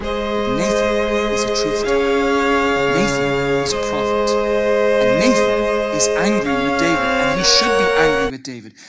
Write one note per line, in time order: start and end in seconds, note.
0.00 1.82 G#3
0.00 7.38 G#4
0.00 1.85 C5
0.00 1.84 D#5
1.84 2.76 C#4
1.84 3.70 C#5
1.84 3.68 F5
2.76 3.68 C#3
3.70 6.45 G#3
3.70 6.45 C5
3.70 6.44 D#5
6.44 6.91 C#4
6.44 8.29 C#5
6.44 7.36 F5
6.92 7.38 C4
7.38 8.30 A#3
7.38 8.30 A#4
7.38 8.30 F#5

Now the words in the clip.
But Nathan is a truth teller. Nathan is a prophet. And Nathan is angry with David, and he should be angry with David.